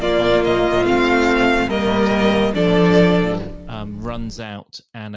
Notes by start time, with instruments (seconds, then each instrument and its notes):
0.00 cello A#3, viola A#3, violin F4 D5
0.43 violin D#5
0.84 cello A3, viola C4, violin F5
1.67 cello G3, viola A#3, violin A#4 D#5
2.54 cello F3, viola D4, violin A4 D5